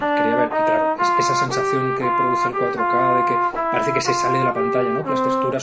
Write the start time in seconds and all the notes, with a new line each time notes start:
0.00 D4
0.51 D#4
0.98 F4
1.50 G4
2.01 F4
2.53 G4
2.77 F4
3.55 E4
4.05 F4
4.55 G4
5.04 C4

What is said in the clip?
quería ver, y claro, es- esa sensación que produce el 4K de que parece que se sale de la pantalla, ¿no? Que las texturas